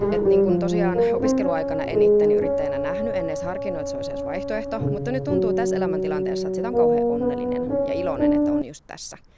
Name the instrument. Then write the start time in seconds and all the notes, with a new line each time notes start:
tuba
0.00 G#3
0.24 G3
0.48 F3
0.94 A#3
1.21 C4
1.41 C#4
1.93 G#3
2.40 C#4
4.80 C#3
5.29 F#3
6.72 A#3
7.20 B3
7.69 C#4
8.18 D4